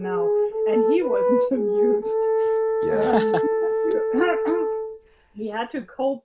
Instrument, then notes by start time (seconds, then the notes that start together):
horn
0.00 G#4
0.51 A4
1.00 B4
1.53 G#4
2.01 A4